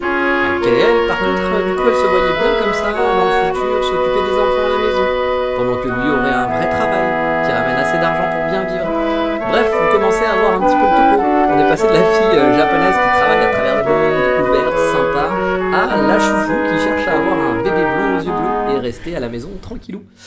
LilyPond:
<<
  \new Staff \with { instrumentName = "flute" } { \time 4/4 \tempo 4 = 102 cis''2. dis''4 | e''4 fis''4 dis''2~ | dis''2. e''4~ | e''1~ |
e''2 g''4 fis''4 | e''4 fis''2 e''4 | dis''4 cis''2 dis''4 | b'4 ais'2 gis'4 | }
  \new Staff \with { instrumentName = "oboe" } { \time 4/4 gis'4 ais'2 b'4~ | b'4 cis''4 b'2~ | b'2 fis'4 gis'4~ | gis'2. b'4 |
cis''8 d''8 cis''4 b'4 a'8 b'8 | cis''4 d''2~ d''8 cis''8~ | cis''8 b'4. ais'8 gis'8 ais'4 | gis'2 g'4 dis'4 | }
  \new Staff \with { instrumentName = "clarinet" } { \time 4/4 f'2 fis'2 | gis'4 fis'2.~ | fis'2 b2~ | b2. e'4 |
a'2 d'8 e'8 fis'8 g'8 | a'2 b'4. fis'8~ | fis'4 gis'4 fis'4 dis'4~ | dis'4 e'4 dis'8 cis'8 b4 | }
  \new Staff \with { instrumentName = "bassoon" } { \time 4/4 cis'4 ais4 fis4 b4 | ais8 gis8 ais4 b2~ | b2 b,4 e4~ | e2. gis4 |
a8 b8 a4 b8 cis'8 d'4 | a4 d'8 cis'8 b8 a8 gis8 ais8 | b4 e4 fis4 g4 | gis4 cis4 dis4 gis4 | }
>>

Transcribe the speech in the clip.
Avec elle, par contre, euh, du coup, elle se voyait bien comme ça, dans le futur, s'occuper des enfants à la maison, pendant que lui aurait un vrai travail, qui ramène assez d'argent pour bien vivre. Bref, vous commencez à voir un petit peu le topo. On est passé de la fille euh, japonaise qui travaille à travers le monde, ouverte, sympa, à la choufou qui cherche à avoir un bébé blond aux yeux bleus et rester à la maison tranquillou.